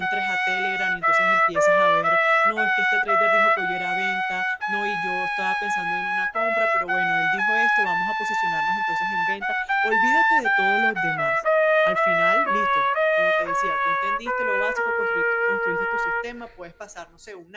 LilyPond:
\new Staff \with { instrumentName = "trumpet" } { \time 4/4 \tempo 4 = 118 fis''2 e''4 d''4 | e''4 fis''4 e''4 fis''4~ | fis''4 gis''2.~ | gis''8 e''4 fis''4 gis''4 a''8~ |
a''2~ a''8 fis''8 g''8 a''8~ | a''8 g''4 fis''8 e''8 dis''4 e''8~ | e''8 cis''4 dis''4 cis''4. | b'4 ais'2. | }